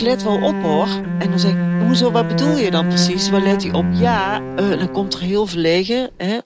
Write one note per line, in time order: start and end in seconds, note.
0.00 1.03 G3
1.04 2.07 F3
2.07 2.59 E3
2.60 3.12 F3
3.14 3.63 G3
3.63 4.15 F2
4.17 5.20 C3